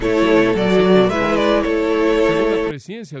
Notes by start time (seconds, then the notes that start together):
0.00 A3 E4 A4 C#5
0.54 F#3 F#4 D5
1.09 G#3 E4 B4 E5
1.36 D5
1.62 A3 A4 C#5